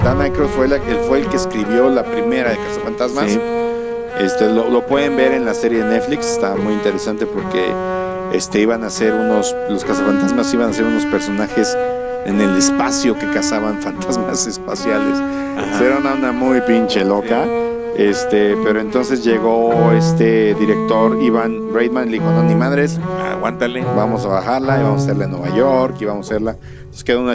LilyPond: \new Staff \with { instrumentName = "double bass" } { \time 4/4 \tempo 4 = 73 fis8 gis8 ais8 fis8 b8 ais8 gis4 | ais4 b4 ais4 b8 ais8 | gis4 fis2 b4 | cis'4 d'4 b4 cis'4 |
d'4 fis4 cis'4 d'4 | b4 ais4 b8 a8 gis8 fis8 | e4 a2 e4 | fis4 b,4 cis4 fis4 | }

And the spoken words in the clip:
Dan Aykroyd fue, la- él fue el que escribió la primera de Cazafantasmas. Sí. Este, lo, lo pueden ver en la serie de Netflix, está muy interesante porque este, iban a ser unos, los cazafantasmas iban a ser unos personajes en el espacio que cazaban fantasmas espaciales. Ajá. Era una, una muy pinche loca. Este, pero entonces llegó este director Ivan Reitman, le dijo, no, ni madres, Aguántale. vamos a bajarla y vamos a hacerla en Nueva York y vamos a hacerla. Entonces quedó una